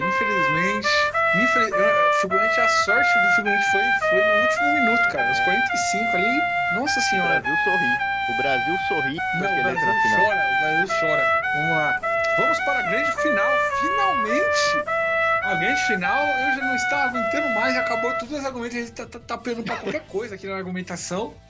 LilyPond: \new Staff \with { instrumentName = "trumpet" } { \time 4/4 \tempo 4 = 105 c''4. d''8 e''4 d''4 | e''4 f''4 g''4 dis''4 | f''4 g''4 f''2 | g''4 gis''4 g''2 |
fis''8 g''8 a''4 g''4 e''4 | fis''4 e''4 fis''8 e''8 d''4 | cis''4 d''4 e''4 fis''4 | g''4 fis''4 e''2 | }